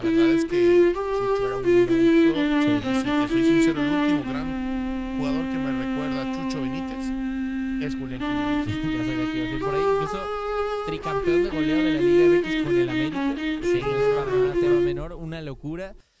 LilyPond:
\new Staff \with { instrumentName = "viola" } { \time 4/4 \tempo 4 = 128 e'4 f'4 g'4. f'8 | e'4 d'4 c'8 d'8 e'4 | d'4 c'2.~ | c'1~ |
c'4. d'4 dis'4.~ | dis'8 g'4 gis'2 g'8 | f'8 dis'4 f'4 dis'8 f'8 dis'8 | cis'8 dis'8 f'8 gis'4 fis'8 f'4 | }